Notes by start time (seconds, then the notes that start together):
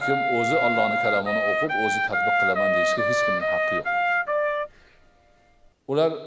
0.00 F5
1.25 D#5
1.69 G5
2.12 F5
2.54 D#5
2.97 D5
3.40 D#5
3.84 F5
4.26 D5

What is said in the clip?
kim o'zi ollohni kalomini o'qib o'zi tadbiq qilaman deyishga hech kimni haqqi yo'q. Ular